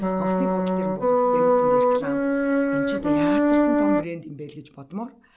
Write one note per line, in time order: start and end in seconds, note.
0.00 0.99 F#3
0.99 2.00 B3
2.00 3.01 C#4
3.02 4.04 D4